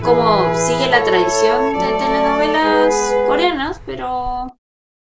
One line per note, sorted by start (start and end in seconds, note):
0.00 0.86 E3
0.00 1.74 E4
0.00 0.88 G#4
0.00 0.88 B4
0.86 1.73 A3
0.86 2.61 A4
0.86 1.74 C#5
1.74 2.61 F#3
1.74 2.61 A3
1.74 2.61 D5
2.61 3.48 G#3
2.61 3.48 B3
2.61 3.48 G#4
2.61 3.49 B4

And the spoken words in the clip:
como sigue la tradición de telenovelas coreanas, pero